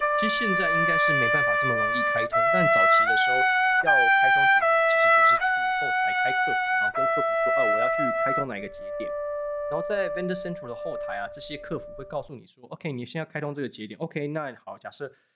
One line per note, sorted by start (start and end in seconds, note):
0.00 2.30 D5
2.32 3.06 E5
3.06 3.83 F#5
3.85 4.61 G5
4.61 5.38 E5
5.40 6.93 F#5
6.94 8.47 E5
8.47 12.29 D5